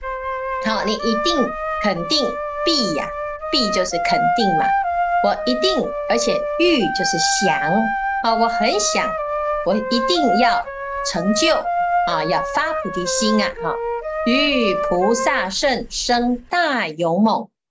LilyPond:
\new Staff \with { instrumentName = "flute" } { \time 4/4 \tempo 4 = 124 c''2 d''4 dis''4 | d''2. dis''4 | f''4 g''4 f''4 dis''4 | d''2 g''2~ |
g''4 f''4 dis''4 d''4 | c''4 f''4 cis''4 dis''4 | f''4 cis''4 dis''8 cis''8 c''4 | ais'4 dis''4 d''4 c''4 | }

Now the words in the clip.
好，你一定肯定必呀，必就是肯定嘛。我一定，而且欲就是想啊，我很想，我一定要成就啊，要发菩提心啊，哈，欲菩萨甚生大勇猛，